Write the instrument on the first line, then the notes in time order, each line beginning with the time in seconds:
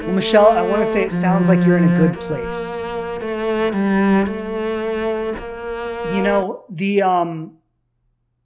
cello
0.00 A3
1.10 F3
2.14 A#3
3.20 A3
3.72 G3
4.26 A3
5.38 A#3